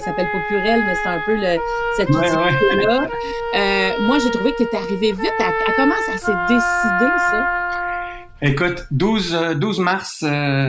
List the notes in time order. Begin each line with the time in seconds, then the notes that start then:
0.00 G#4
1.55 A#4
2.05 C5
3.08 A#4
5.17 A4
6.21 F4